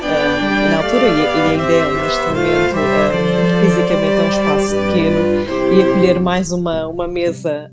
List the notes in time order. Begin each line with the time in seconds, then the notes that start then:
0.00 B3 D4 D5 G5
0.40 G3
0.80 A3 G4 F5
1.17 B3
1.54 C4 C5 E5
2.00 B3
2.34 A3 F4 F5
2.71 G3 G4 E5
3.11 F3 A4 D5
3.89 G3 G4
4.68 G2 B4
5.06 F4
5.46 C3 E4 G4 C5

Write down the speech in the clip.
um, na altura e, e, ainda é neste momento, um, fisicamente é um espaço pequeno e acolher mais uma, uma mesa